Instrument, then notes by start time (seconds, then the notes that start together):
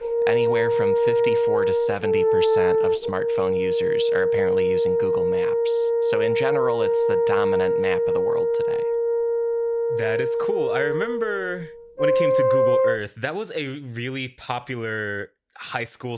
horn
0.00 A#4
2.00 A4
3.02 A#4
11.97 C5